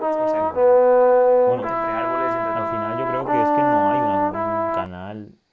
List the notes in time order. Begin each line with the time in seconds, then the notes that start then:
0.00 D#4
0.54 B3
1.62 E4
3.27 D4
4.33 E4